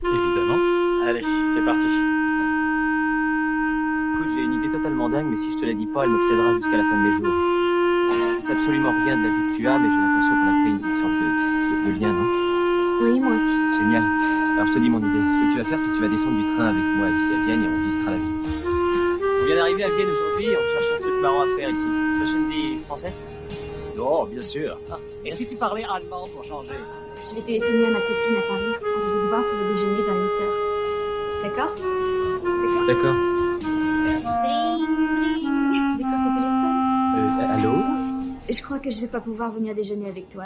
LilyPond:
\new Staff \with { instrumentName = "clarinet" } { \time 4/4 \tempo 4 = 50 f'4 dis'2.~ | dis'4 f'8 dis'8 f'4 dis'4 | d'4 dis'4 f'4 dis'4~ | dis'8 d'8 dis'2~ dis'8 f'8 |
g'8 gis'8 ais'8 fis'8 dis'4 gis'4~ | gis'2. ais'4 | gis'2~ gis'8 fis'8 f'4 | dis'8 ais8 dis'8 cis'8 c'2 | }